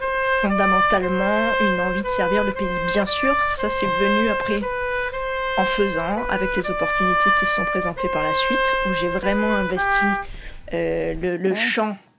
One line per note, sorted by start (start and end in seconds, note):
0.00 0.49 C5
0.49 1.00 D5
1.01 2.03 C5
2.03 2.55 B4
2.55 3.06 C5
3.06 3.57 D5
3.57 4.60 C5
4.61 5.11 B4
5.11 6.14 C5
6.15 6.63 B4
6.63 7.91 D5
7.96 9.21 C5
9.21 9.73 B4
9.75 10.27 G4